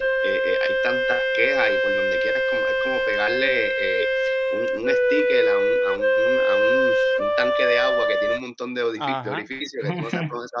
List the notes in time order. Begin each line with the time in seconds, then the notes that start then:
0.00 C5
4.82 B4
5.99 C5
7.19 D5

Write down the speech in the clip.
eh, eh, hay tantas quejas y por donde quieras como, es como pegarle eh, un, un, sticker a, un, a, un, a un, tanque de agua que tiene un montón de orificios que no sabes dónde se va